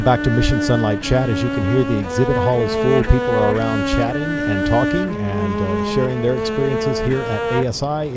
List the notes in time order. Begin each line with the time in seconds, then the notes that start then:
0.00 D4
1.02 C#4
2.03 B3
2.53 A3
3.05 B3
3.57 C#4
4.10 D4
5.08 G#3
6.09 A3
7.12 A#3